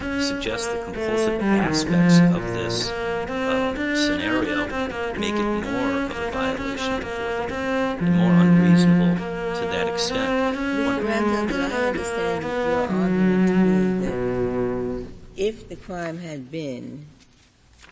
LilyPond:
\new Staff \with { instrumentName = "cello" } { \time 4/4 \tempo 4 = 128 cis'4 ais4 a4 g8 dis8 | f4 ais,4 ais4 c'4 | d'4 dis'8 d'8 c'8 ais8 gis4 | cis'4 ais8 c'8 cis'8 c'8 ais4 |
c'4 f2~ f8 ais8~ | ais4. c'4 cis'4 gis8~ | gis8 cis'8 b8 ais4 b4 fis8~ | fis2 b,2 | }